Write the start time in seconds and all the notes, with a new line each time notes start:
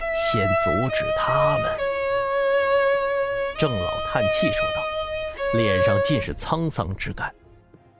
0.00 E5
0.88 D#5
1.77 C#5
3.55 D#5
5.37 C#5